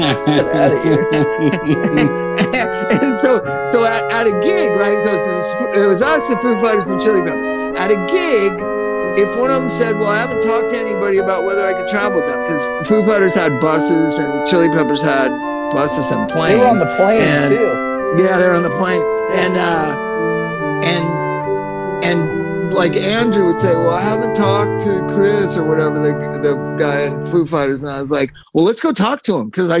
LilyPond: <<
  \new Staff \with { instrumentName = "trumpet" } { \time 4/4 \tempo 4 = 70 cis''2. fis''4 | f''4 dis''2 cis''4 | dis''4 e''4 dis''4 e''4~ | e''4 fis''4 d''4 e''4 |
fis''4 a''2 g''8 f''8 | e''4 d''4 c''4 d''4~ | d''8 c''8 b'2 a'4 | g'4 fis'2. | }
  \new Staff \with { instrumentName = "horn" } { \time 4/4 gis'4 a'4 b'4 cis''4~ | cis''4 c''2 ais'4 | gis'1 | a'8 b'8 cis''4 b'4 a'4~ |
a'2 d''2~ | d''8 c''4 b'8 a'2 | g'8 fis'8 g'4. fis'8 e'8 d'8 | e'4 d'2. | }
  \new Staff \with { instrumentName = "trombone" } { \time 4/4 e'2 gis'4 a'4 | gis'2. f'8 fis'8 | f'8 dis'8 cis'4 c'4 cis'4~ | cis'4 fis'2 e'4 |
d'2 f'4 g'4~ | g'4.~ g'16 f'16 e'4 a4 | d'2 g4 a4~ | a1 | }
  \new Staff \with { instrumentName = "tuba" } { \time 4/4 cis'8 b8 a4 f4 fis4 | cis4 gis2 ais4 | c'4 cis'4 gis8 fis8 e4 | a4 ais4 b4 cis'4 |
d'2~ d'8 c'8 b4 | c'4 g4 a8 g8 fis8 e8 | d4 g8 fis8 e8 d8 cis8 b,8 | cis8 a,8 d2. | }
>>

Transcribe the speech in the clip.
Get out of here. and so so at, at a gig, right? Because it was it was us, the Foo Fighters, and Chili Peppers. At a gig, if one of them said, "Well, I haven't talked to anybody about whether I can travel with them," because Foo Fighters had buses and Chili Peppers had buses and planes. They were on the plane And- too. yeah, they're on the plane, Yeah. and uh, and and like Andrew would say, "Well, I haven't talked to Chris or whatever the the guy in Foo Fighters," and I was like, "Well, let's go talk to him because I